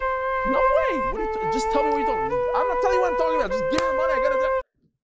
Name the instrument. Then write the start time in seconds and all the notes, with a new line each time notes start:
flute
0.00 C5
1.15 A4
2.29 B4
3.49 C5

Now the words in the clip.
No way. What are you t- just tell me what you're talking about. I'm not telling you what I'm talking about. Just give me the money. I got to do it.